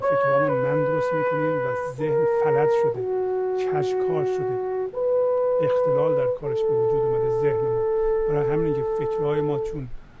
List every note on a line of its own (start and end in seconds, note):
0.00 0.48 C#5
0.48 1.96 B4
1.98 2.94 A#4
2.94 4.91 F#4
4.93 6.40 B4
6.42 9.84 A4